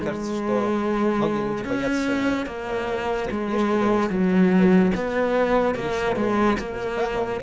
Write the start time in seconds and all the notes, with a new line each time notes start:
0.00 G#3
1.64 C#4
2.46 A#3
3.31 G#3
4.09 F#3
4.95 B3
5.75 A#3
6.16 G#3
6.58 A#3